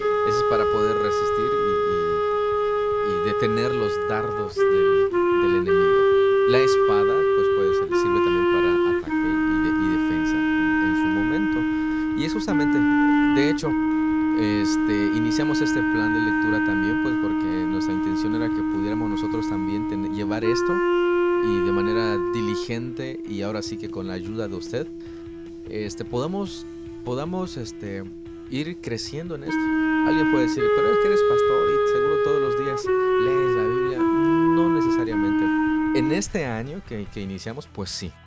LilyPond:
\new Staff \with { instrumentName = "clarinet" } { \time 4/4 \tempo 4 = 53 gis'1 | g'8 f'8 g'2 f'4 | dis'2. d'4 | dis'1~ |
dis'2 f'2 | e'1~ | e'2 dis'4 gis'4~ | gis'4 fis'4 e'4 dis'4 | }